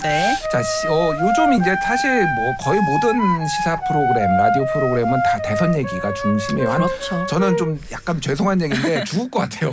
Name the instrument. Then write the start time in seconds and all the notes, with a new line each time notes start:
flute
0.00 G5
0.40 D#5
1.17 F5
1.59 G5
2.61 G#5
3.17 B5
3.38 G#5
3.79 F#5
4.19 F5
4.58 D#5
5.00 F5
5.37 D#5
5.82 C#5
6.58 C5
6.98 C#5
7.36 A#4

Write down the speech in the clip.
네. 자, 시- 어, 요즘 이제 사실 뭐 거의 모든 시사 프로그램, 라디오 프로그램은 다 대선 얘기가 중심이에요. 한 그렇죠. 저는 좀 약간 죄송한 얘기인데 죽을 것 같아요.